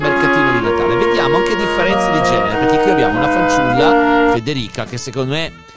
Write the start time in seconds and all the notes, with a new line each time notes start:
0.00 C#4 F4 G#4 C#5
0.62 A#3 A#4
1.57 G#3
1.86 F#3 A#3 D#5
2.17 F3
2.49 D#3 D#4 F#5
3.12 G#3 B4 F5
3.74 A#3 D4 A#4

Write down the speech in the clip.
mercatino di Natale. Vediamo anche differenze di genere, perché qui abbiamo una fanciulla, Federica, che secondo me